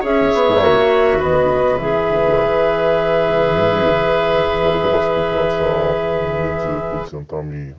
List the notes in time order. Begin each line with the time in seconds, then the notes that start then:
0.00 C#4 G#4 C#5 E5
0.34 B3
0.60 A#3 F#4
1.18 B3 B4 D#5
1.77 E3 G#4 E5